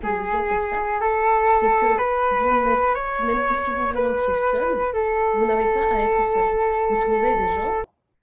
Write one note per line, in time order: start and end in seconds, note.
0.03 1.01 G#4
1.01 1.98 A4
1.98 2.94 B4
2.94 3.93 C#5
3.94 4.93 B4
4.93 7.84 A4